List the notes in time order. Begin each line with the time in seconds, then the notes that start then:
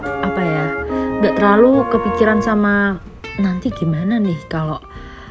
0.00 C#4 G#4 F5
0.87 C4 D#4 D#5
1.71 A#3 F4 A#4 C#5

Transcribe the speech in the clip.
apa ya nggak terlalu kepikiran sama nanti gimana nih kalau